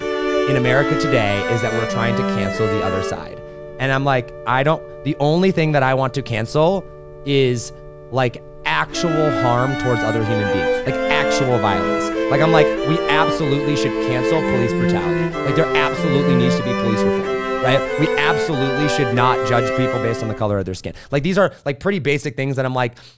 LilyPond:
<<
  \new Staff \with { instrumentName = "violin" } { \time 4/4 \tempo 4 = 94 d''4 e''4 fis''4 e''4~ | e''4 d''2.~ | d''1~ | d''2 e''4 fis''4 |
g''4 f''4 e''4 c''4 | d''4 c''2. | e''4 d''2 e''4 | fis''4 g''4 e''2 | }
  \new Staff \with { instrumentName = "violin" } { \time 4/4 a'2 d''2 | cis''4 a'2.~ | a'1~ | a'1 |
b'4 c''4 b'4 a'4 | g'4 a'2~ a'8 b'8 | c''2 b'4 c''4~ | c''4 d''4 c''2 | }
  \new Staff \with { instrumentName = "viola" } { \time 4/4 fis'4 e'4 b'2 | a'8 g'8 fis'2.~ | fis'1~ | fis'2 e'4 d'4~ |
d'4 c'8 d'8 e'2~ | e'8 d'8 e'2 f'4 | g'4 a'4 g'2 | a'4 g'2. | }
  \new Staff \with { instrumentName = "cello" } { \time 4/4 d'4 cis'4 b8 a8 g4 | a4 d2.~ | d1~ | d2 cis'4 d'4 |
b4 a4 gis4 a4 | ais4 a4. g8 f8 e8 | d8 c8 f4 g4 c'4 | b8 a8 b4 c'2 | }
>>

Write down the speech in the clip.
in America today is that we're trying to cancel the other side. And I'm like, I don't, the only thing that I want to cancel is like actual harm towards other human beings, like actual violence. Like, I'm like, we absolutely should cancel police brutality. Like, there absolutely needs to be police reform, right? We absolutely should not judge people based on the color of their skin. Like, these are like pretty basic things that I'm like,